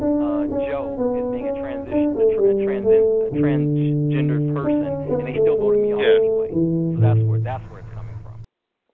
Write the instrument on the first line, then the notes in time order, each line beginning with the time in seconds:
tuba
0.00 D4
0.50 C#4
0.97 B3
1.40 C#4
1.91 D4
2.16 A3
2.37 G3
2.83 A3
3.31 D3
4.63 D4
4.83 C#4
5.09 B3
5.35 A3
5.57 G#3
6.02 A3
6.52 E3
6.97 A2